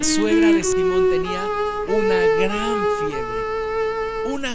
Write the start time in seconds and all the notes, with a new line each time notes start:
0.00 D#4
0.29 E4
0.62 F#4
1.24 G#4
1.88 A4
2.48 G#4
3.11 A4